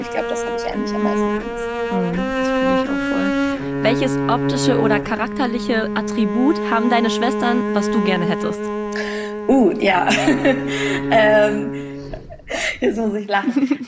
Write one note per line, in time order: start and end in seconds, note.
0.00 0.72 A#3
0.73 1.41 G#3
1.41 2.13 A#3
2.16 2.86 C4
2.86 3.58 C#4
3.59 5.03 C#3
5.04 9.92 G#3
9.93 12.10 C#3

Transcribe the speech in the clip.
Ich glaube, das habe ich eigentlich am meisten vermisst. Mm, das fühle ich auch voll. Welches optische oder charakterliche Attribut haben deine Schwestern, was du gerne hättest? Uh, ja. ähm, Jetzt muss ich lachen.